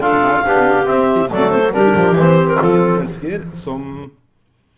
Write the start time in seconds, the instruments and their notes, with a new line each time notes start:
0.00 double bass D4, trombone F4, clarinet A4 F5
0.45 double bass B3, trombone D4, clarinet G4
0.84 trombone C4, double bass C4, clarinet E5
1.30 double bass F#3, trombone A3, clarinet A4 D5
1.50 clarinet C5
1.72 double bass G3, trombone D4, clarinet G4 A#4
1.95 double bass F3
2.15 double bass E3, trombone C4, clarinet C5
2.48 clarinet A#4
2.58 double bass F3, clarinet F4 A4